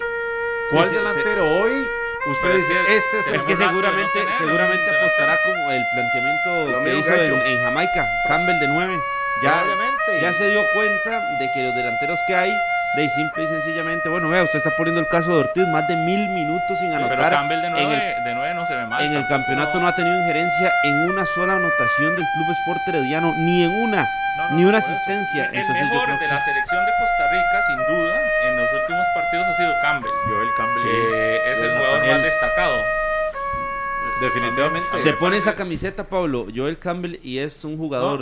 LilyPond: \new Staff \with { instrumentName = "trumpet" } { \time 4/4 \tempo 4 = 54 ais'2 c''4 cis''4 | dis''4 f''4 dis''4 f''4 | cis''4 dis''4 f''2 | dis''2 f''2~ |
f''4 fis''4 f''4 d''4 | g''2. gis''4 | f''4 dis''4 f''4 cis''4 | dis''2 cis''2 | }